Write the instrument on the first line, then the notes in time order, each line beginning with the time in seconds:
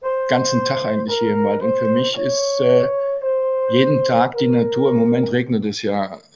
horn
0.02 C5
1.08 A#4
1.60 C5
2.14 C#5
3.21 C5
4.33 A#4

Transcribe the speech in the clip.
ganzen Tag eigentlich hier im Wald. Und für mich ist äh, jeden Tag die Natur, im Moment regnet es ja